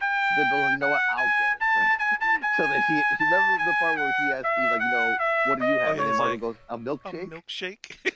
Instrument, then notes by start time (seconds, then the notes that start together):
trumpet
0.00 G5
0.81 F#5
1.16 G#5
1.59 A5
1.98 G#5
2.20 A5
2.41 G#5
3.19 A5
3.58 G#5
3.96 F#5
4.43 E5
4.79 F#5
5.19 E5
5.59 D#5
5.97 C#5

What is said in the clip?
So then Bill's like, you know what, I'll get it, right? So then he, you remember the part where he asked Eve like, you know, what do you have? Oh, yeah, and then Margot like, goes, a milkshake. a milkshake.